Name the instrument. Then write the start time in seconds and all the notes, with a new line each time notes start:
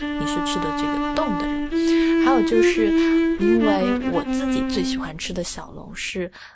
viola
0.00 D4
1.71 E4
2.52 F4
2.74 E4
3.40 F4
3.60 D4
3.80 B3
4.01 C4
4.14 D4
4.24 C4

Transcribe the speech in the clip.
你是吃的这个冻的肉。还有就是因为我自己最喜欢吃的小龙是